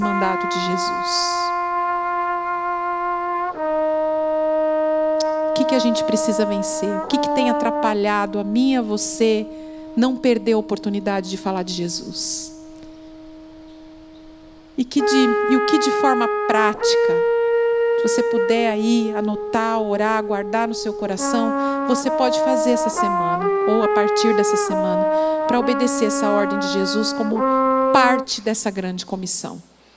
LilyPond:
\new Staff \with { instrumentName = "trombone" } { \time 4/4 \tempo 4 = 68 f'1 | dis'1 | d'4 dis'2.~ | dis'1~ |
dis'4 gis'2 ais'4~ | ais'4 gis'2. | cis'4 dis'4 f'8 g'8 gis'4 | dis'4 cis'2 c'4 | }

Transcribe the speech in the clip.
mandato de Jesus? O que, que a gente precisa vencer? O que, que tem atrapalhado a mim a você não perder a oportunidade de falar de Jesus? E, que de, e o que de forma prática você puder aí anotar, orar, guardar no seu coração, você pode fazer essa semana, ou a partir dessa semana, para obedecer essa ordem de Jesus como parte dessa grande comissão,